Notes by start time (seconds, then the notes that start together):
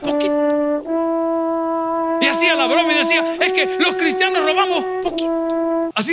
0.02 D4
0.85 E4
3.38 F#4
5.11 E4